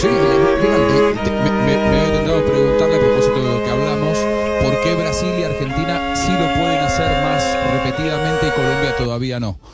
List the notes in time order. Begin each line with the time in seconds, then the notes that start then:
0.00 A#3 E4 G4 C#5
0.59 G#3 G#4
1.15 G3 D#4 A#4 D#5
2.28 G#3 G#4 B4
3.40 G#4 C5 D#5
5.68 C#4 C#5 F5
6.81 C4
7.91 A#3 A#4 F#5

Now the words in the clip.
Sí, dígalo. Eh, me, me, había tentado preguntarle a propósito de lo que hablamos, ¿por qué Brasil y Argentina sí lo pueden hacer más repetidamente y Colombia todavía no?